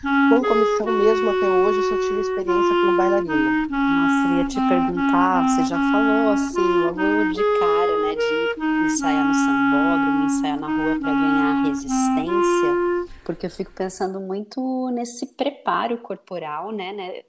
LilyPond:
\new Staff \with { instrumentName = "clarinet" } { \time 4/4 \tempo 4 = 147 cis'4 gis'4 fis'2~ | fis'2 f'2 | dis'4 cis'2 c'4 | cis'4 c'4 cis'2 |
f'4 dis'4 gis'2 | ais'4 dis'4 cis'2~ | cis'2 dis'4 cis'4~ | cis'4 c'4 f'2 | }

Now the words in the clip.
Com comissão mesmo até hoje, eu só tive experiência como bailarina. Nossa, eu ia te perguntar, você já falou assim, logo de cara, né, de ensaiar no sambódromo, ensaiar na rua para ganhar resistência, porque eu fico pensando muito nesse preparo corporal, né, né?